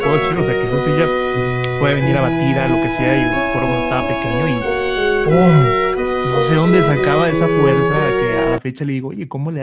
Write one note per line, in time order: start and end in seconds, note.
0.00 0.35 A#3
0.00 1.99 F#4
0.00 0.33 C#5
0.00 0.35 E5
0.35 0.68 F#3
0.35 0.68 A#4
0.35 2.00 D#5
0.68 1.34 B3
0.68 3.32 B4
1.34 2.00 B2
2.00 2.65 E3
2.00 4.63 E4
2.00 4.61 G#5
2.65 2.95 E4
2.95 3.28 D#4
3.32 3.65 C#4
3.32 5.29 C#5
3.65 3.98 B3
4.00 4.30 C#4
4.30 4.63 B3
4.61 4.95 A#3
4.61 6.61 F#4
4.61 5.27 F#5
4.95 5.28 G#3
5.29 5.96 F#3
5.29 5.62 B4
5.29 5.96 E5
5.63 5.94 A#4
5.94 6.29 B3
5.94 7.92 B4
5.94 6.60 D#5
6.33 6.62 A#3
6.60 6.95 G#3
6.60 6.95 E4
6.60 6.93 E5
6.95 7.27 F#3
6.95 7.27 F#4
6.95 7.27 D#5
7.27 7.93 E3
7.27 7.93 G#4
7.27 8.58 C#5
7.93 8.58 F#3
7.93 8.26 F#4
7.93 8.58 A#4
8.27 8.58 E4